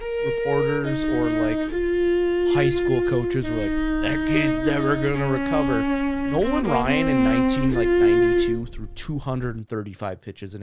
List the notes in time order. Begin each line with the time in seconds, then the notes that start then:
0.00 A#4
0.84 D#4
1.71 F4
3.42 D#4
5.12 C#4
6.42 C4
6.65 A#3
6.85 C4
7.73 F4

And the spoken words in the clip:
reporters or like high school coaches were like that kid's never gonna recover. Nolan Ryan in nineteen like ninety two threw two hundred and thirty five pitches in